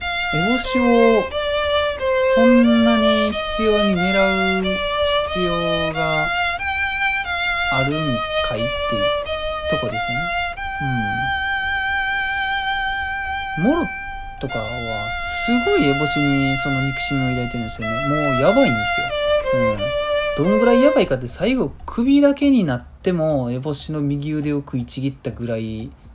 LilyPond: \new Staff \with { instrumentName = "violin" } { \time 4/4 \tempo 4 = 91 f''4 c''4 d''4 c''4 | d''4 dis''4 f''4 d''4 | dis''4 f''4 g''4 f''4 | dis''4 d''4 dis''4 f''4 |
g''1~ | g''2 f''2~ | f''2. e''4 | f''4 d''8 c''8 d''4 c''4 | }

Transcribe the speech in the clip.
烏帽子をそんなに必要に狙う必要があるんかいっていうとこですよね。うん。モロとかはすごい烏帽子にその憎しみを抱いてるんですよね。もうやばいんですよ。うん。どんぐらいやばいかって最後首だけになっても烏帽子の右腕を食いちぎったぐらい